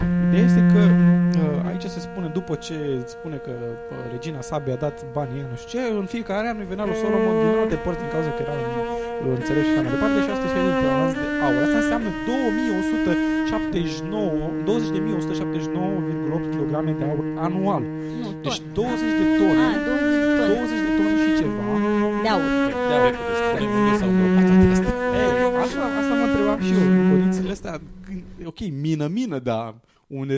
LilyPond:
\new Staff \with { instrumentName = "cello" } { \time 4/4 \tempo 4 = 70 f2 ais2~ | ais1 | a4 ais2 dis'8 cis'8 | c'4 d'4 dis'2 |
dis1~ | dis2 dis'4 d'4 | dis'4 gis4 cis'8 b8 ais8 gis8 | fis4 b4 cis'4 fis4 | }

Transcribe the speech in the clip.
Ideea este că uh, aici se spune, după ce spune că uh, regina Sabia a dat banii aia, nu știu ce, în fiecare an îi venea lui Solomon din alte părți, din cauza că era um, înțelept și așa mai departe, 660 de talanți de aur. Asta înseamnă 2179, 20.179,8 kg de aur anual. Nu, ton. Deci 20 de tone, A, 20 de tone 20 de tone și ceva. De aur. Băi, Da. repede, spunem Stai. unde s-au îngropat toate astea. Ei, asta, asta mă întrebam și eu, în condițiile astea, când, ok, mină-mină, dar unde